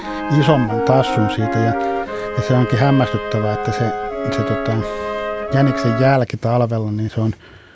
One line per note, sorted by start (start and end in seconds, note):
0.00 0.68 G#3
0.00 0.69 D#4
0.00 0.68 C5
0.00 0.66 G#5
0.66 1.02 A#3
0.66 1.04 C#4
0.66 1.36 A#4
0.66 1.35 F#5
1.04 1.36 C4
1.04 1.38 D#4
1.36 2.04 C#4
1.36 1.71 F4
1.36 1.72 G#4
1.36 2.06 F5
1.71 2.05 G4
1.71 2.06 A#4
2.05 4.10 G#3
2.05 6.13 G#4
2.05 4.10 C5
2.05 3.42 D#5
3.42 4.09 F#5
4.09 4.78 C#4
4.09 4.78 C#5
4.09 4.78 E5
4.78 5.46 G#3
4.78 5.46 C5
4.78 5.47 D#5
5.46 6.13 C#4
5.46 6.13 C#5
5.46 6.13 E5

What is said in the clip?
isomman tassun siitä ja, ja se onkin hämmästyttävää, että se, se tota, jäniksen jälki talvella, niin se on